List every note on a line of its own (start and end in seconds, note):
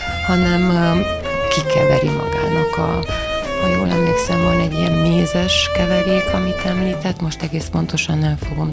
0.00 0.79 F5
0.80 1.21 D#5
1.23 1.63 C#5
1.63 2.04 C5
2.05 3.05 A#4
3.05 3.45 D#5
3.45 3.86 C#5
3.90 4.26 B4
4.26 4.67 C#5
4.71 5.11 D#5
5.11 7.03 D5